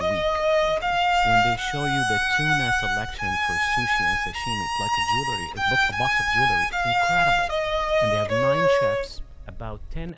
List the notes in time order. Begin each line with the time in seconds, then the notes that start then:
0.00 D#5
0.81 F5
1.57 F#5
3.18 G#5
4.33 A#5
5.56 G5
5.92 G#5
6.71 F5
7.49 D#5
8.28 C#5